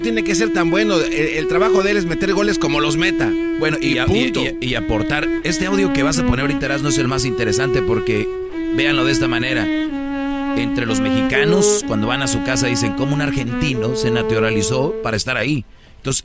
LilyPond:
\new Staff \with { instrumentName = "viola" } { \time 4/4 \tempo 4 = 127 e'2. fis'4 | e'1~ | e'2 dis'4 e'8 dis'8 | cis'4 b8 cis'8 dis'8 e'8 fis'4~ |
fis'2 e'2 | dis'4 cis'2 c'4 | gis4 cis'2.~ | cis'8 b8 a2. | }